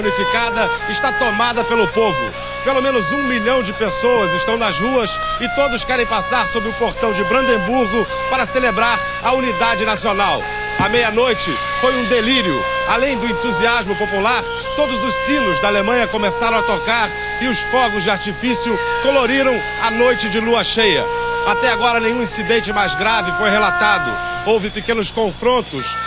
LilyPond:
\new Staff \with { instrumentName = "oboe" } { \time 4/4 \tempo 4 = 78 b'8 ais'8 gis'4 ais'8 c''8 cis''4~ | cis''4 c''4 cis''8 dis''8 f''8 cis''8~ | cis''4 c''4 cis''8 c''8 cis''4 | c''4 cis''8 gis'4 cis''4. |
c''4 ais'4 gis'8 ais'8 c''4~ | c''4 ais'4 gis'2 | ais'4 gis'2 ais'4~ | ais'4 gis'8 fis'8 f'2 | }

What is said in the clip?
unificada, está tomada pelo povo. Pelo menos um milhão de pessoas estão nas ruas e todos querem passar sob o portão de Brandemburgo para celebrar a unidade nacional. À meia-noite foi um delírio. Além do entusiasmo popular, todos os sinos da Alemanha começaram a tocar e os fogos de artifício coloriram a noite de lua cheia. Até agora, nenhum incidente mais grave foi relatado. Houve pequenos confrontos